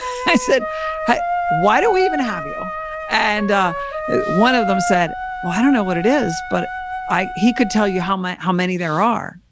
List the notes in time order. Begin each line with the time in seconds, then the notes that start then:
0.00 B4
0.57 D#5
1.15 F5
1.68 F#5
2.22 D#5
3.35 C#5
3.91 D#5
4.48 F5
5.05 F#5